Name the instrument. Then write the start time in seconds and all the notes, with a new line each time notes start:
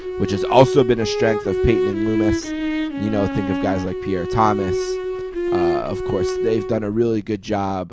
viola
0.00 F#4
0.99 G#4
1.44 F#4
1.93 E4
2.43 D#4
2.90 C#4
3.87 F#4
5.34 F4
5.85 F#4